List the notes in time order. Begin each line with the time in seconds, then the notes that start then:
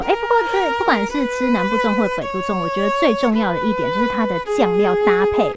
0.02 A#4
1.10 B4
2.21 C#5
3.34 B4
4.45 G#4